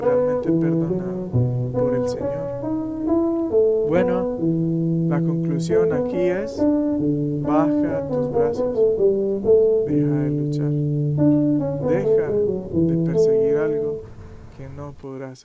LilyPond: \new Staff \with { instrumentName = "tuba" } { \time 4/4 \tempo 4 = 137 b4 e4 fis4 b,4 | b4 cis'4 dis'4 e'4 | a4 b4 e2~ | e4 a8 b8 cis'4 d'4 |
d4 d'4 cis'8 b8 ais8 b8 | a8 g4 a4 d4.~ | d4. d'4 cis'8 b8 a8 | gis8 fis8 e4 a2 | }